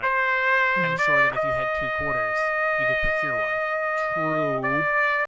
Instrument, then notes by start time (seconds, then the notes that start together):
trumpet
0.02 C5
0.98 D5
1.35 D#5
4.62 D5